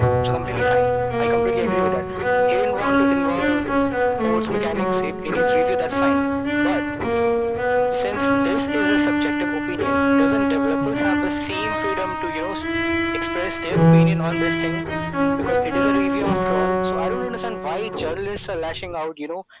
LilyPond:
\new Staff \with { instrumentName = "double bass" } { \time 4/4 \tempo 4 = 107 b,4 b4 ais4 fis4 | b4 cis'4 d'8 cis'8 b8 a8 | gis8 fis4 b4 cis'4 d'8~ | d'8 ais4 b4 cis'4 d'8~ |
d'4. cis'2 d'8~ | d'8 dis'2 e'4.~ | e'8 e4 e'4 dis'8 cis'8 b8 | cis'4 fis2. | }